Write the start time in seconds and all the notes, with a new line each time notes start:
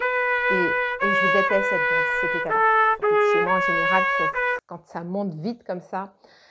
0.00 B4
0.99 C#5
1.49 B4
2.49 A4
3.02 G#4
3.46 C#5
4.33 B4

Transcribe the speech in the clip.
et, je déteste être dans cet état-là. Surtout que chez moi, en général, quand ça monte vite comme ça,